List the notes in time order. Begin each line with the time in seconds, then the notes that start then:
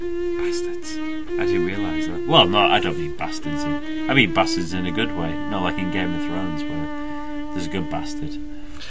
0.00 F4
0.82 D#4
1.28 F4
1.71 D#4
2.11 F4
3.20 D#4
3.43 D4
3.81 D#4
4.27 E4
4.69 D4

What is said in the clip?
Bastards. I didn't realise that. Well, no, I don't mean bastards in. I mean bastards in a good way. You know, like in Game of Thrones, where there's a good bastard.